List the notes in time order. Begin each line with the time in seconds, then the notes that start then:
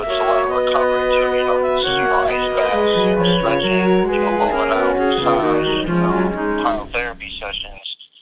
0.00 A#3 E5
0.07 F#4 C#5
0.47 B3 B4 D#5
1.61 E5
1.81 A#3 C#5 F#5
2.28 B3 B4 D#5
2.50 A#3
2.72 G#3 G#4
2.95 F#3
3.18 F3 C#5
3.40 C#3 F4
3.61 F#3 F#4 A#4
4.02 G#3 G#4
4.09 B4
4.28 F4
4.42 D#4
4.51 A#3 C#4 A#4
4.74 B3 F#4
4.97 C#4 G#4
5.17 C#3 B3 F4
5.38 D#3 A#3 D#4 F#4
5.65 G#3
5.73 F#3
5.85 F3 G#3 C#4 F4
6.09 F#3
6.32 G#3 D#4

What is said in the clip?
it's a lot of recovery too. You know, it's you know ice baths, you know, stretching, you know, rolling out, massage, you know, cryotherapy sessions,